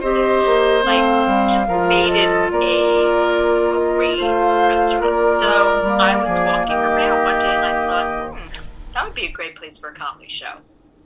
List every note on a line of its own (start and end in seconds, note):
0.00 0.44 C4
0.00 0.82 G4
0.00 1.67 C5
0.00 0.84 D#5
0.45 0.85 A#3
0.82 1.26 A3
0.82 1.65 C4
0.82 2.06 F5
1.26 1.67 G3
1.67 2.50 F3
1.67 5.86 F4
1.67 2.09 A#4
2.06 2.51 A4
2.06 2.48 D#5
2.50 4.17 A#3
2.50 4.17 A#4
2.50 3.73 D5
3.73 4.15 D#5
4.17 5.01 A3
4.17 5.00 C5
4.17 5.02 F5
5.00 5.42 A#3
5.00 6.24 A#4
5.00 6.65 D5
5.42 5.81 G#3
5.81 6.23 G3
5.81 8.36 A#3
6.24 6.66 F3
6.24 6.66 G#4
6.65 8.33 D#3
6.65 8.35 G4
6.65 8.32 D#5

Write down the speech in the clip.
And he's like just made it a great restaurant. So I was walking around one day and I thought, hmm, that would be a great place for a comedy show.